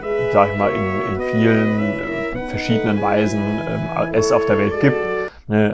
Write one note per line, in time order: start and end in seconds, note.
0.00 0.60 G#3
0.00 0.56 G#4
0.00 0.59 B4
0.00 1.19 E5
0.56 1.16 A#3
0.56 1.74 F#4
0.56 1.16 C#5
1.16 1.75 B3
1.16 2.04 B4
1.16 1.78 D#5
1.77 2.32 C#4
1.77 2.37 E4
1.77 2.35 E5
2.06 2.35 A#4
2.32 2.61 B3
2.32 2.96 D#4
2.32 4.12 B4
2.32 2.94 F#5
2.68 2.94 A3
2.94 3.24 G#3
2.94 4.72 E4
2.94 4.12 G#5
3.24 3.53 F#3
3.54 4.10 E3
4.10 4.69 A3
4.10 5.28 A4
4.10 4.70 C#5
4.70 5.01 G#3
4.70 5.28 F#4
4.70 5.28 D5
5.01 5.28 F#3